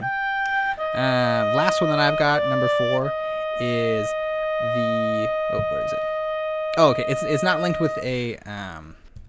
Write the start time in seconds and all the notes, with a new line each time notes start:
0.00 G5
0.77 D#5
2.25 D5
3.00 D#5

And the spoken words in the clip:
know. Um, last one that I've got, number four, is the oh, where is it? Oh, okay. It's it's not linked with a um,